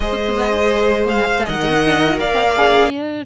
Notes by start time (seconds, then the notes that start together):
0.00 G#3 G#4 C5 D#5
1.08 F5
1.45 D#3 A#4 D#5 F#5
2.19 A#3 D5 F5
2.55 G#4